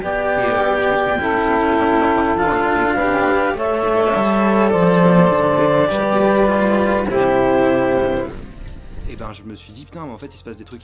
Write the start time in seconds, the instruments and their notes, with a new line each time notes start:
0.00 cello B3 G4, saxophone D5, clarinet G5
1.18 cello C#4 E4, saxophone A4
2.36 cello D4 F4, clarinet F5
2.94 cello G4, saxophone B4
3.54 cello A3 A4, saxophone C#5, clarinet E5
4.15 cello G3
4.69 cello F3, saxophone C5, clarinet D5
5.30 cello D3
5.88 cello G3 G4, saxophone B4
6.46 cello F4
7.08 cello C3 E4, saxophone G4, clarinet C5